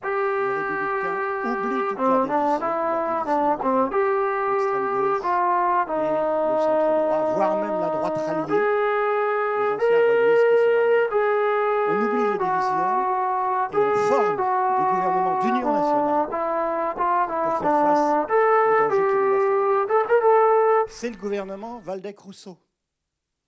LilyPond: \new Staff \with { instrumentName = "trombone" } { \time 4/4 \tempo 4 = 92 g'2. c'8 d'8 | e'4 d'8 c'8 g'2 | f'4 dis'2.~ | dis'4 gis'2 ais'4~ |
ais'4 gis'2 fis'4~ | fis'4 gis'4 fis'2 | d'4 e'4 f'8 e'8 d'4 | a'4 g'4. a'16 ais'16 a'4 | }